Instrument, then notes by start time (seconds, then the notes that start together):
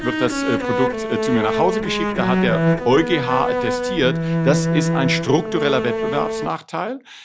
cello
0.00 D#4
0.29 C#4
0.60 B3
0.91 A3
1.85 G#3
2.17 F#3
2.48 E3
2.78 B3
4.02 E3
5.25 A3